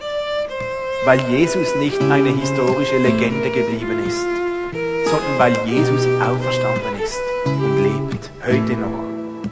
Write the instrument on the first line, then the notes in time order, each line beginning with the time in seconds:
violin
0.00 D5
0.49 C5
1.40 B4
1.90 G4
2.40 C5
3.29 A#4
3.80 F4
4.73 A#4
5.20 C5
5.69 G4
6.40 C5
6.82 B4
6.97 A4
7.10 B4
7.58 G4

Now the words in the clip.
weil Jesus nicht eine historische Legende geblieben ist, sondern weil Jesus auferstanden ist und lebt, heute noch.